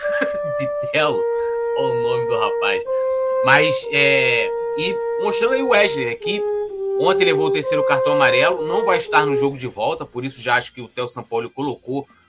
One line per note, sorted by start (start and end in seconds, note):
0.00 0.95 D5
0.96 2.85 A#4
2.85 3.81 C5
3.82 6.20 A#4
6.20 6.68 G#4
6.68 7.62 G4
7.62 8.56 C5
8.56 9.04 A#4
9.04 9.52 G#4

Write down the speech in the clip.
Bitelo, olha o nome do rapaz. Mas, é... e mostrando aí o Wesley, né, que ontem levou o terceiro cartão amarelo, não vai estar no jogo de volta, por isso já acho que o Theo Paulo colocou